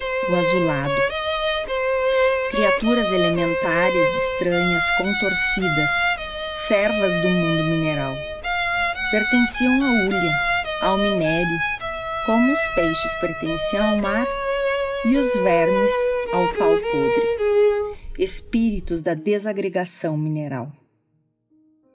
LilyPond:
\new Staff \with { instrumentName = "violin" } { \time 4/4 \tempo 4 = 107 c''4. cis''8 dis''4 c''4~ | c''8 cis''8 dis''4 c''2 | f''4 fis''4 f''4 dis''4~ | dis''2. f''4 |
fis''4 gis''8 fis''8 f''4 dis''4 | gis''4 e''2. | dis''4 cis''2 b'4~ | b'4 ais'8 gis'8 ais'4 gis'4 | }